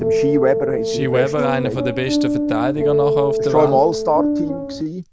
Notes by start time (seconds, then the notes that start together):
0.00 A3
1.36 B3
1.76 C#4
2.06 D4
2.78 A3
4.14 D4
4.46 C#4